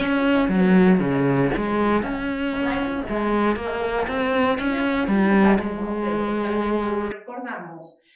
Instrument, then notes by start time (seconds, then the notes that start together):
cello
0.00 C#4
0.48 F#3
0.99 C#3
1.56 G#3
2.02 C#4
3.09 G#3
3.55 A#3
4.07 C4
4.58 C#4
5.07 G3
5.59 G#3